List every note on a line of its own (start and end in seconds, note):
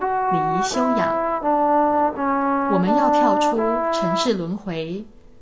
0.00 0.71 F#4
0.72 1.41 E4
1.41 2.13 D4
2.16 2.84 C#4
2.84 3.56 D4
3.57 4.28 E4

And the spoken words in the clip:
礼仪修养。我们要跳出尘世轮回，